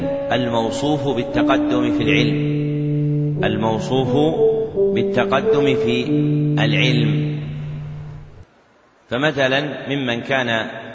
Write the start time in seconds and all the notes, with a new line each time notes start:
0.00 C#4
1.32 D4
1.99 D3
3.37 F#3
4.04 B3
4.35 A3
4.74 G3
5.42 A3
6.04 D3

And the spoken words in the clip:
الموصوف بالتقدم في العلم. الموصوف بالتقدم في العلم. فمثلا ممن كان